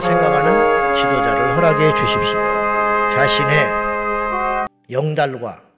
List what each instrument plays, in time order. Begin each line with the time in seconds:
0.00 bassoon F3, trombone G#4, trumpet C#5, flute F5
0.41 bassoon D#3
0.81 bassoon C#3
1.56 bassoon G#3, trumpet C5, flute D#5
4.31 trombone F#4